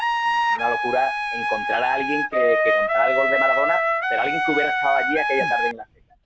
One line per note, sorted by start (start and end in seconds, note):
0.00 0.57 A#5
0.58 2.30 G#5
2.31 2.88 D#5
2.88 4.01 E5
4.01 5.15 F#5
5.15 5.71 G#5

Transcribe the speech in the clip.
una locura encontrar a alguien que, que contara el gol de Maradona, pero alguien que hubiera estado allí aquella tarde en la.